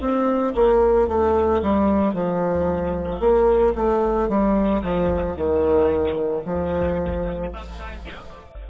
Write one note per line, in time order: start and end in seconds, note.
0.00 0.54 C4
0.54 1.08 A#3
1.08 1.61 A3
1.62 2.13 G3
2.13 3.19 F3
3.19 3.73 A#3
3.75 4.29 A3
4.29 4.82 G3
4.83 5.36 F3
5.36 6.43 D#3
6.45 7.52 F3